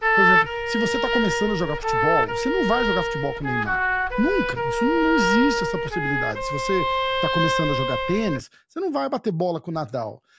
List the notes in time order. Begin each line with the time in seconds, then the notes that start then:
0.01 A4
0.45 A#4
1.83 A4
2.27 A#4
3.44 G#4
3.66 F#4
4.10 B4
4.55 A#4
5.90 G#4
6.34 C5